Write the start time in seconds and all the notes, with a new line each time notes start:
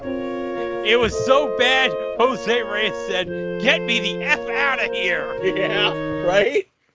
0.00 C4 F4 A#4 C#5
0.54 A#3
1.09 A3 F4 C5 D#5
2.14 A#3 A#4 C#5
3.24 F3 A4 C5
4.30 A#3 A#4 C#5
4.87 C5
5.36 D#3 F#4 C#5
5.92 D#4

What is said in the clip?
It was so bad. Jose Reyes said, "Get me the f out of here." Yeah, right?